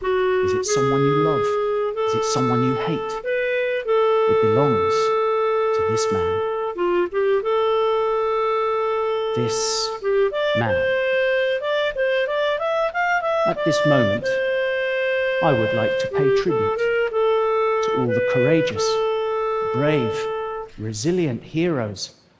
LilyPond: \new Staff \with { instrumentName = "clarinet" } { \time 4/4 \tempo 4 = 93 fis'4 gis'2 a'4~ | a'4 b'4 a'2~ | a'2~ a'8 f'8 g'8 a'8~ | a'2.~ a'8 g'8 |
d''8 c''4. d''8 c''8 d''8 e''8 | f''8 e''8 d''4 c''2~ | c''4 g'8 a'8 ais'8 a'4. | b'4 a'2. | }